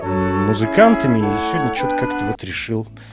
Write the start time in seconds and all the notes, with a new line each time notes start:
0.00 F#3 F#4 A4 C#5
0.58 C#4 E4 G#4 E5
1.18 A3 C#5 F#5
1.74 B3 D4 B4 G5
2.08 F#5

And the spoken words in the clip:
музыкантами. И сегодня что-то как-то вот решил